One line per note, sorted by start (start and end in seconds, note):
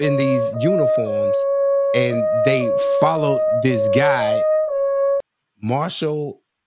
0.00 0.52 C#5
0.53 1.05 D#5
1.05 2.09 C#5
2.09 2.60 D#5
2.60 3.12 C#5
3.13 3.65 D#5
3.67 4.16 C#5
4.16 4.68 D#5
4.68 5.20 C#5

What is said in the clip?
in these uniforms, and they followed this guy, Marshall